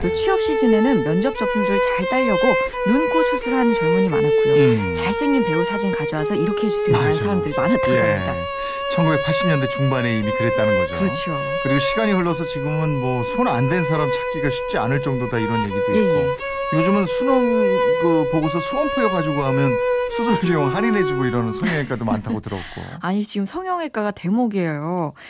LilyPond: \new Staff \with { instrumentName = "violin" } { \time 4/4 \tempo 4 = 88 a'2 b'4 c''4 | b'4 ais'4 a'4 ais'4~ | ais'4 gis'2 c''4 | cis''2. c''4 |
cis''2 b'2~ | b'2~ b'8 ais'8 b'4 | cis''4 b'2 cis''4~ | cis''8 b'4 ais'8 fis'2 | }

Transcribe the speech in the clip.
또 취업 시즌에는 면접 접수를 잘 따려고 눈, 코 수술하는 젊은이 많았고요. 음. 잘생긴 배우 사진 가져와서 이렇게 해주세요 하는 사람들이. 많았다고 예. 합니다. 1980년대 중반에 이미 그랬다는 거죠. 그렇죠. 그리고 시간이 흘러서 지금은 뭐 손안된 사람 찾기가 쉽지 않을 정도다 이런 얘기도 예, 있고. 예. 요즘은 수능 그 보고서 수험표여 가지고 하면 수술 비용 할인해주고 이러는 성형외과도 많다고 들었고. 아니 지금 성형외과가 대목이에요.